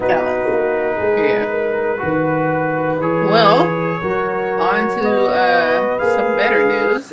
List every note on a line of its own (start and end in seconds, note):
0.00 0.50 B3
0.00 1.97 D#4
0.00 0.95 F#4
0.00 3.01 B4
0.51 0.99 A#3
0.95 1.99 G#3
0.95 1.45 G#4
1.50 2.00 A#4
1.97 2.99 D#3
1.97 2.97 F#4
1.97 4.00 B4
2.99 3.99 E3
2.99 4.01 G#4
2.99 5.01 C#5
4.00 5.00 F#3
4.00 5.99 F#4
4.00 4.99 A#4
4.99 6.00 B3
4.99 6.98 B4
4.99 5.99 D#5
5.99 6.48 A#3
5.99 6.98 G#4
5.99 6.98 F5
6.48 6.98 G#3